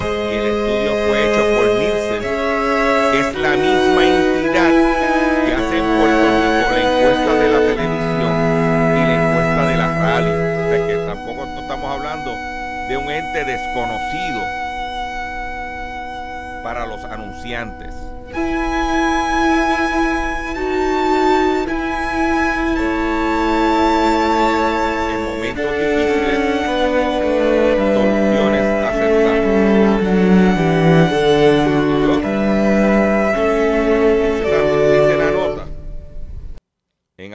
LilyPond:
<<
  \new Staff \with { instrumentName = "violin" } { \time 4/4 \tempo 4 = 54 dis''2 e''4 fis''4 | gis''4 fis''2 e''4~ | e''2 fis''2~ | fis''1~ |
fis''8 gis''2 a''4 gis''8~ | gis''8 a''2~ a''8 fis''4~ | fis''4 e''2 fis''4~ | fis''4 e''2 d''4 | }
  \new Staff \with { instrumentName = "violin" } { \time 4/4 c''2 cis''4 b'4~ | b'4 cis''4 b'8 a'8 gis'4~ | gis'4 b'2.~ | b'1~ |
b'1~ | b'8 cis''2~ cis''8 a'4 | b'2 a'4. g'8 | a'8 fis'8 b'4 a'2 | }
  \new Staff \with { instrumentName = "viola" } { \time 4/4 gis'2. fis'4 | e'8 dis'8 e'4 dis'4 b4~ | b4 gis'4 dis'2~ | dis'1~ |
dis'8 e'2 fis'4 e'8~ | e'2. d'4~ | d'2 cis'4 d'4~ | d'2 cis'4 fis'4 | }
  \new Staff \with { instrumentName = "cello" } { \time 4/4 gis2 cis'4 dis'4 | e'4 a4 b4 e4~ | e2 b2~ | b1~ |
b8 e'2 dis'4 e'8~ | e'8 a2~ a8 d'8 cis'8 | b8 a8 g4 a8 g8 fis8 e8 | d4 g4 a4 d4 | }
>>